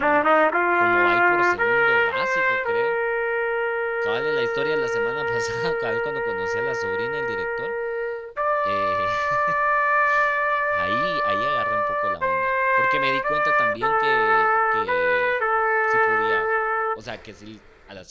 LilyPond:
\new Staff \with { instrumentName = "trumpet" } { \time 4/4 \tempo 4 = 113 d'8 dis'8 f'2 ais'4 | c''4 ais'2.~ | ais'1~ | ais'2.~ ais'8. d''16~ |
d''1~ | d''2. c''4~ | c''4 d''4 a'2 | b'4 a'2. | }